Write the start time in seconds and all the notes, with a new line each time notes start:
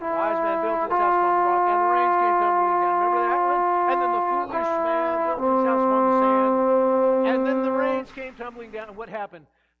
0.00 E4
0.90 F4
4.51 E4
5.37 C4